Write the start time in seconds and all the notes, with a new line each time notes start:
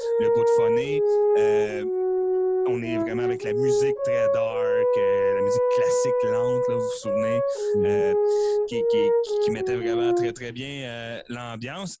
0.00 A#4
0.84 G#4
1.69 F#4
2.82 E4
3.09 F#4
3.40 G#4
3.96 C#5
4.50 B4
7.02 C#5
7.55 G#4
8.71 A#4
9.27 G#4
9.56 F#4
9.79 F4